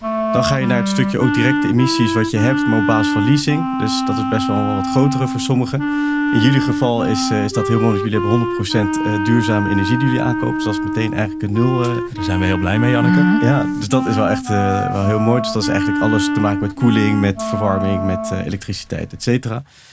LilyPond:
\new Staff \with { instrumentName = "clarinet" } { \time 4/4 \tempo 4 = 104 a4 g4 d'4 e'4 | d'2 c'2~ | c'2 d'2 | c'4 g'4 f'4 dis'4~ |
dis'1 | f'4 dis'4 d'2 | c'4 b4 a4 d'4~ | d'4 cis'4 a2 | }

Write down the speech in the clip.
Dan ga je naar het stukje ook directe emissies wat je hebt, maar op basis van leasing. Dus dat is best wel wat grotere voor sommigen. In jullie geval is, uh, is dat heel mooi. Jullie hebben 100% uh, duurzame energie die jullie aankopen. Dus dat is meteen eigenlijk een nul. Uh... Daar zijn we heel blij mee, Janneke. Mm -hmm. Ja, dus dat is wel echt wel heel mooi. Dus dat is eigenlijk alles te maken met koeling, met verwarming, met elektriciteit, et cetera.